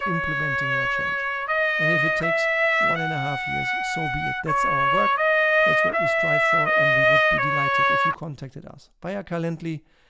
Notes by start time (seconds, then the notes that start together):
0.00 C#5
1.47 D#5
2.22 E5
2.95 F#5
4.46 C#5
5.17 D#5
5.92 E5
6.66 D#5
7.37 C#5